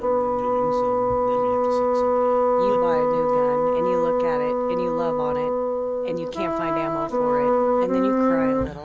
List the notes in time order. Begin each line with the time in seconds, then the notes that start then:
0.00 B3
6.34 E4
7.10 B3
7.87 C4